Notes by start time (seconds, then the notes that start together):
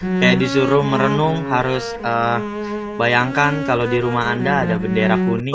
0.01 F#3
0.40 C#4
0.80 G#3
1.20 C#3
1.61 A#3
1.99 G#3
3.20 C#4
3.81 B3
4.01 A#3
4.22 G#3
4.39 F#3
4.61 F3
4.79 F#3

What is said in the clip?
kayak disuruh merenung harus eh, bayangkan kalau di rumah anda ada bendera kuning.